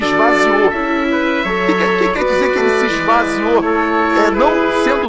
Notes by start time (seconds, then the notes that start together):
0.00 D4 F#4 A4 D5
0.69 C#4 E4 E5
1.11 B4
1.44 F#3 A4 C#5
2.13 B3 F#4 B4 D5
2.55 A3
2.89 G#3 E4
3.60 A3 A4 C#5
4.32 E4 G#4 B4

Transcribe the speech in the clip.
esvaziou. O que, que, que, quer dizer que ele se esvaziou? É, não, sendo